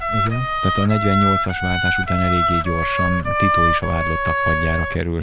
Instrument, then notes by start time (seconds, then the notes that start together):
oboe
0.00 E5
0.30 D#5
0.89 E5
1.48 F#5
2.06 E5
2.64 C#5
3.24 D5
3.81 C#5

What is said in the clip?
Igen. Tehát a 48-as váltás után eléggé gyorsan Tito is a vádlottak padjára kerül.